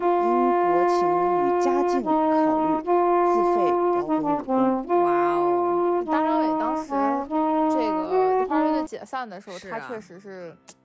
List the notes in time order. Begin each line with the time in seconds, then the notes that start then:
0.00 F4
2.02 D#4
2.82 F4
4.04 D#4
4.21 D4
4.45 C4
4.84 F4
6.03 D#4
6.85 C#4
7.27 D#4
8.06 F#4
8.47 D#4